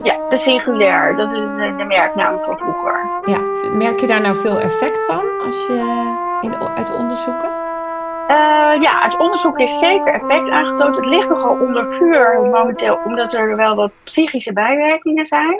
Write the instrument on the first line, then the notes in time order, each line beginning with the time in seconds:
trombone
0.00 D#4
0.65 C#4
1.96 D#4
2.59 F4
3.22 G4
4.50 A4
5.18 G4
5.80 F4
6.46 E4
8.90 F4
9.53 D4
10.20 C4
12.11 B3
12.74 E4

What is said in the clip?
Ja, de singulair, dat is de, de, merknaam van vroeger. Ja, merk je daar nou veel effect van als je in, uit onderzoeken? Uh, ja, uit onderzoek is zeker effect aangetoond. Het ligt nogal onder vuur momenteel, omdat er wel wat psychische bijwerkingen zijn.